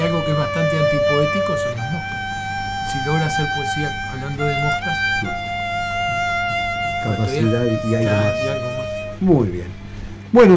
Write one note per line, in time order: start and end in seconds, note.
0.00 1.74 D5
1.76 4.37 G5
4.38 4.81 F5
4.81 5.24 G5
5.24 7.42 F5
7.42 9.16 D#5